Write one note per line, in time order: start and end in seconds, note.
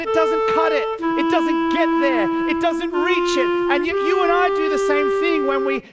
0.04 0.99 A4
0.99 2.90 E4
2.90 3.87 F4
3.88 5.81 G4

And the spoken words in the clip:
it doesn't cut it. It doesn't get there. It doesn't reach it. And yet, you and I do the same thing when we